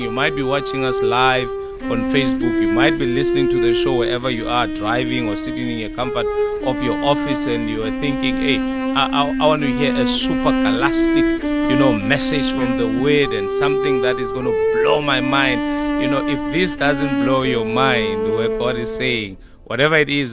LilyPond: \new Staff \with { instrumentName = "viola" } { \time 4/4 \tempo 4 = 100 g'2. c'4 | e'4 f'2 dis'4~ | dis'2 gis'4 d'4~ | d'4 c'2. |
b4 c'4 e'4 d'4 | c'2 g'2 | a'4 d'2. | cis'4 a2. | }